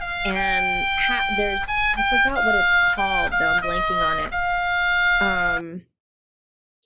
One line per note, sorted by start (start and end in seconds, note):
0.00 0.33 F5
0.34 1.66 G5
1.67 1.96 G#5
1.96 2.29 G5
2.35 2.97 F5
2.97 3.30 G5
3.31 3.61 F5
3.61 4.27 D#5
4.31 5.61 F5